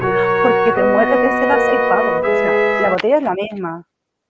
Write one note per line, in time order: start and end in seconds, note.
0.00 0.75 F#3
0.00 2.22 F#4
0.00 0.74 A#4
0.00 0.74 C#5
0.74 1.49 B3
0.74 2.95 B4
0.74 2.22 D#5
1.49 2.23 A#3
2.22 2.95 G#3
2.22 2.95 G#4
2.22 2.95 E5